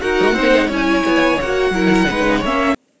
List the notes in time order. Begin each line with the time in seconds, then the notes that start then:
0.00 D#4 F#4 A#4 F#5
0.32 C4 D#4 C5
0.67 C#4 E4 C#5 G#5
1.04 B3
1.40 A#3 F#4 F#5
1.70 F#3 E4 A#4
2.10 G#3 D#4 B4
2.39 A#3 C#4 C#5
2.45 E5